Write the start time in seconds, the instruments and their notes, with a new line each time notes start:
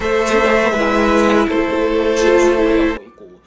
0.00 cello A3, viola A4, violin C5 E5
0.73 cello G#3, viola E4, violin B4
1.48 cello A3, violin A4 C5
2.20 viola F4
2.58 viola E4